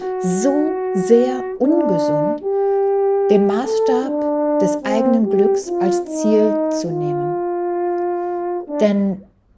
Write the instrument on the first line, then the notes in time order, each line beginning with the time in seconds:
horn
0.00 F#4
1.61 D4
2.41 G4
3.64 A4
4.02 D4
4.81 C4
5.23 G4
5.66 F4
6.05 D#4
6.85 F4
8.67 D4